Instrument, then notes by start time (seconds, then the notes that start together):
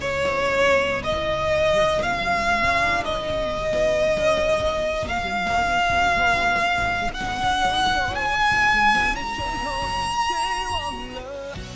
violin
0.00 C#5
1.03 D#5
2.02 F5
3.04 D#5
5.07 F5
7.13 F#5
8.15 G#5
9.15 A#5